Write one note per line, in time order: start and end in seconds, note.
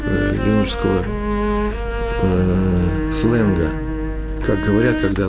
0.00 0.34 D4
0.37 0.68 C4
0.68 1.02 A#3
1.05 1.72 G#3
1.72 2.36 A#3
2.36 4.41 D#3
4.45 5.12 D#4